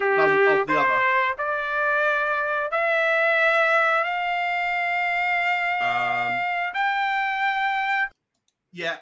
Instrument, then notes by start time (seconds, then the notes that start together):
trumpet
0.00 G4
0.68 C5
1.38 D5
2.71 E5
4.04 F5
6.74 G5